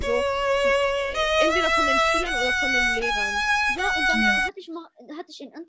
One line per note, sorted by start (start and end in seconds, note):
0.02 1.14 C#5
1.14 1.50 D#5
1.50 2.25 E5
2.25 3.00 F#5
3.01 3.76 G#5
3.78 4.49 F#5